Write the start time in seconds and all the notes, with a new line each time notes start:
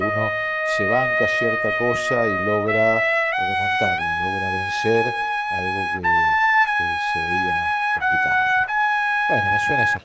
0.00 D#5
2.67 E5
3.32 F#5
3.98 G#5
6.03 A5
6.66 G#5
8.00 F#5
8.67 G#5